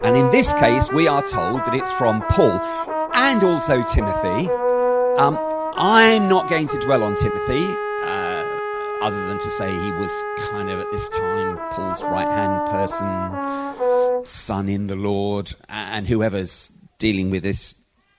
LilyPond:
\new Staff \with { instrumentName = "trombone" } { \time 4/4 \tempo 4 = 135 b4 d'4 g'4 fis'8 e'8 | fis'4 e'4. dis'8 e'4~ | e'4 dis'4 b2 | dis'4 fis'2 gis'4~ |
gis'1~ | gis'1~ | gis'4 a'4 e'4 d'4~ | d'4 e'4 cis'4 b4 | }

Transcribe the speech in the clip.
And in this case, we are told that it's from Paul and also Timothy. Um, I'm not going to dwell on Timothy. Uh, other than to say he was kind of at this time Paul's right hand person, son in the Lord, and whoever's dealing with this